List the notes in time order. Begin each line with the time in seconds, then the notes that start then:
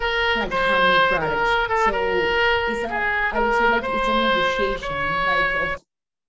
0.00 A#4
0.50 C5
1.20 A#4
1.68 A4
1.92 A#4
2.89 G#4
3.34 A#4
3.82 C5
4.81 C#5